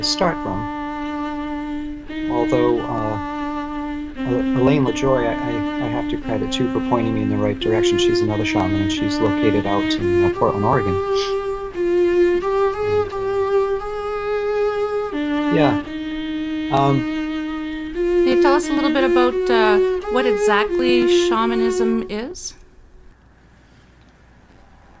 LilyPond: \new Staff \with { instrumentName = "viola" } { \time 4/4 \tempo 4 = 87 d'2. dis'4 | d'2 c'4 d'4~ | d'4 c'2 f'4 | dis'4 d'4 dis'8 f'8 g'4~ |
g'4 f'4 g'8 gis'8 g'4 | gis'2 d'4 dis'4~ | dis'2 f'4 dis'8 f'8 | fis'4 gis'4 f'4 fis'4 | }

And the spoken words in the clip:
start from. Although uh, Elaine LaJoy, I, I, have to credit too for pointing me in the right direction. She's another shaman, and she's located out in uh, Portland, Oregon. And uh, yeah. Um, Can you tell us a little bit about uh, what exactly shamanism is?